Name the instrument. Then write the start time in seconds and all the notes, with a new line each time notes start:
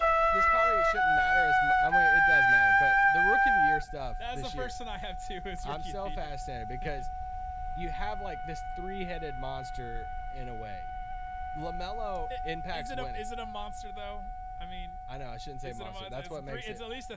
flute
0.00 E5
0.94 F#5
1.90 G5
3.81 F#5